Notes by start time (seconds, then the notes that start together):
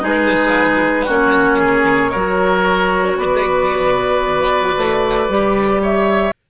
0.00 G#3 D#4 G#4 B4
1.05 A#3 C#4 F#4 C#5
1.58 G#4
2.12 F#3 F#4 A#4
3.16 B3 B4 D5
4.77 A3
5.28 G3 G4
5.82 C#5 E5